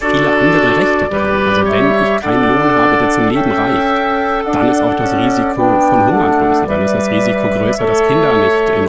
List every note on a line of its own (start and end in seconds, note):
0.00 1.09 D4
0.00 1.09 F#4
0.00 1.09 A4
0.00 1.66 D5
1.09 2.21 G3
1.09 2.20 G4
1.09 1.65 B4
1.65 2.20 C#5
1.65 2.20 E5
2.20 3.33 D4
2.20 5.56 A4
2.20 3.33 D5
2.20 3.31 F#5
3.33 4.44 C#4
3.33 4.44 E5
3.33 4.43 G5
4.43 4.99 D4
4.43 7.77 D5
4.43 5.54 F#5
4.99 5.55 C#4
5.56 6.11 B3
5.56 6.66 D4
5.56 6.10 G5
6.10 6.66 A3
6.10 6.66 F#5
6.66 7.77 G3
6.66 7.77 B4
6.66 8.88 E5
7.77 8.88 A3
7.77 8.88 A4
7.77 8.88 C#5